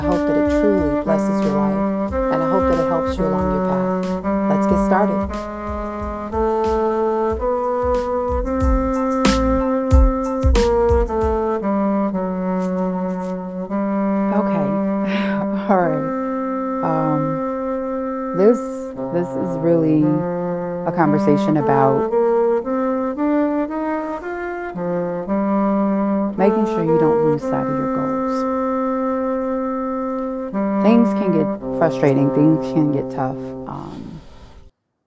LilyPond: \new Staff \with { instrumentName = "bassoon" } { \time 4/4 \tempo 4 = 57 d'4 g4 c'4 fis4 | g4 gis4 a4 b4 | c'2 ais8 a8 g8 fis8~ | fis4 g2 c'4~ |
c'2 c4 f4 | g8 a8 ais8 c'8 d'8 dis'8 f'8 f8 | g4 a8 ais8 c'2~ | c'4 g4 c2 | }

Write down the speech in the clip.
hope that it truly blesses your life, and I hope that it helps you along your path. Let's get started. Okay, all right. Um, this this is really a conversation about making sure you don't lose sight of your goals. Things can get frustrating, things can get tough, um,